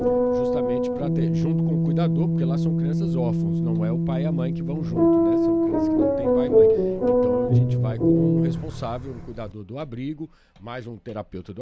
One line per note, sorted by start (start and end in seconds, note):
0.00 0.99 B3
0.99 4.96 E3
4.96 5.71 E4
5.73 5.98 D#4
5.99 6.23 C#4
6.23 6.48 B3
6.51 6.75 A3
6.75 7.00 F#3
7.01 7.49 B3
7.49 7.99 B2
8.00 8.50 E3